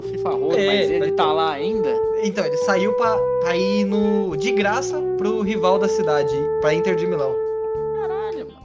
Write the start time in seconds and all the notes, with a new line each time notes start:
0.00 G4
1.55 A4
2.33 B4
3.89 A4
4.28 G4
4.66 F#4
5.43 A4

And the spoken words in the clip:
FIFA Rodo, É, mas ele mas, tá pô. lá ainda. Então, ele saiu pra, pra ir no, de graça pro rival da cidade, pra Inter de Milão. Caralho, mano.